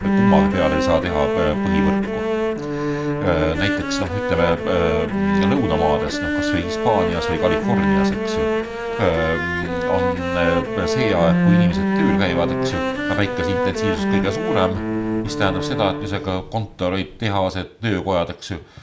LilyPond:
\new Staff \with { instrumentName = "cello" } { \time 4/4 \tempo 4 = 118 g4 c'4 a4 g4 | a4 d2 d'8 cis'8 | b4 a4 g4 a4 | d'4 a4 ais8 a8 g4 |
a4 ais4 f'4 b4 | c'4 a4 f4 g4 | c4 c'8 d'8 b4 a8 g8 | a4 a,4 d2 | }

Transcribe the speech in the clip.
kummagi peale ei saa teha äh, põhivõrku näiteks noh, ütleme lõunamaades, noh kasvõi Hispaanias või Californias, eks ju, on see aeg, kui inimesed tööl käivad, eks ju, ka päikese intensiivsus kõige suurem, mis tähendab seda, et ühesõnaga kontorid, tehased, töökojad, eks ju,